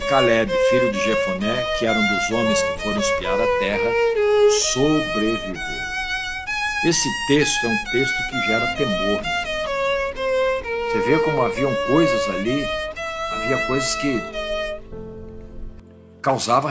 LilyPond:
\new Staff \with { instrumentName = "violin" } { \time 4/4 \tempo 4 = 130 cis''4 c''4 cis''4 dis''4 | f''4 cis''4 dis''8 cis''8 b'4 | ais'4 gis'4 dis''2 | fis''2 gis''4 ais''4 |
gis''4 fis''4 f''4 dis''4 | f''8 dis''8 cis''4 c''4 ais'4~ | ais'4 cis''2 dis''4 | e''2. dis''4 | }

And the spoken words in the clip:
Caleb, filho de Jefoné, que eram dos homens que foram espiar a terra, sobreviveram. Esse texto é um texto que gera temor, meus irmãos. Você vê como haviam coisas ali Havia coisas que causavam